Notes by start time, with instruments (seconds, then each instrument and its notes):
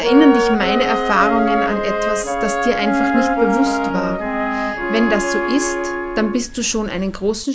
0.00 bassoon A#3, clarinet A#4, oboe C#5, flute F#5
0.58 bassoon C4, clarinet G#4, oboe D#5
1.14 bassoon C#4, flute F5
1.44 oboe C#5
1.68 bassoon G#3, oboe C5, flute D#5
2.23 bassoon C#3, oboe C#5, flute F5
2.80 bassoon C#4, clarinet C#4, oboe G#4
3.13 bassoon C4
3.35 bassoon A#3, oboe A#4
3.63 bassoon G#3
3.91 bassoon F#3, flute D#5
4.19 bassoon G#3, clarinet C4, oboe G#4
4.74 bassoon C#3, clarinet F4, flute C#5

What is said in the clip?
erinnern dich meine Erfahrungen an etwas, das dir einfach nicht bewusst war. Wenn das so ist, dann bist du schon einen großen